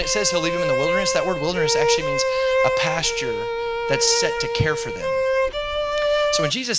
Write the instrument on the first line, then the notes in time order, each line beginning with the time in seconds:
violin
0.01 C5
1.53 A#4
1.99 C5
3.02 A#4
5.00 C5
5.52 D5